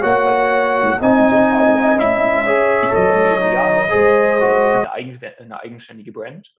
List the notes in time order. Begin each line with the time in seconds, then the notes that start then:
0.00 A#3 F#4 C#5 F#5
0.99 C4 D#4 D#5 G#5
1.96 C#4 E4 E5
2.44 G#4 C#5
2.90 F#3 A4 D#5
3.39 D#4
3.89 G#3 G#4 C5
4.40 F#4